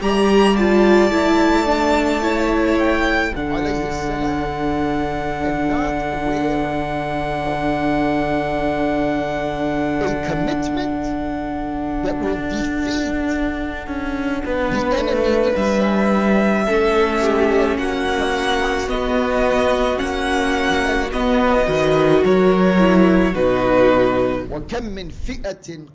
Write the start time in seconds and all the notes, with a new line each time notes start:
0.00 G3 G4 D5 A#5
0.56 F4 A5
1.10 A3 E4
1.66 D4
2.21 E4 C#5
2.79 G5
3.30 D3 A4 F#5
3.36 D4
12.23 D4
13.87 C#4
14.45 B3 B4
14.96 A3
15.55 G3 E5
16.64 A3 C#4 A4
17.21 G4
17.77 A#3 F#4 F#5
18.87 B3 D#5
19.96 A#3 C#4 F#5
21.12 B3 D#5
21.65 D#3 F#4 B4
22.23 F#3 A#4 C#5
22.78 E4
23.31 B2 D#4 F#4 B4